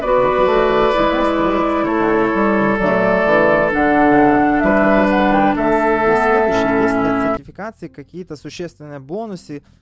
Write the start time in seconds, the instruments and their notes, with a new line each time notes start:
0.00 bassoon B3, clarinet F#4, oboe B4, flute D5
0.45 bassoon A3
0.93 bassoon G#3, clarinet E4
1.85 bassoon A3, oboe A4, flute C#5
2.34 bassoon G3
2.78 bassoon F#3, clarinet A3, flute D5
3.25 bassoon E3
3.71 bassoon D3, clarinet D4, flute F#5
4.59 bassoon G3, oboe B4, flute E5
5.09 flute F#5
5.32 flute G5
5.55 bassoon A3, oboe A4, flute E5
6.03 clarinet B3
6.46 bassoon A2, clarinet C#4
6.95 oboe E4